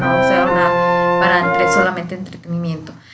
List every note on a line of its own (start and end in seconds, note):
0.00 0.48 C4
0.00 0.47 E4
0.00 1.41 C5
0.00 0.46 G5
0.46 1.41 F3
0.46 1.87 F4
0.46 1.39 A5
1.41 1.87 C#4
1.41 1.87 A#4
1.41 1.87 F5